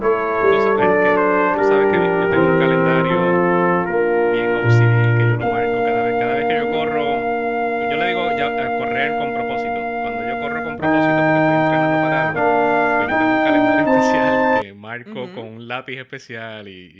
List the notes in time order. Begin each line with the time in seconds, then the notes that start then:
0.00 A3 E4 A4 C#5
0.42 G3
0.76 F#3 D4 D5
1.17 C5
1.53 G3 G4 A#4
1.91 F3
2.32 E3 C4
3.08 F3 F4 A4
3.85 A#3 D4 A#4
4.63 A#2
5.40 A#3 A#4 F5
10.79 D#3 D#4 G5
12.33 A#3 D4 F5
13.08 D#4 G5
13.47 D4
13.85 C4 C5 A5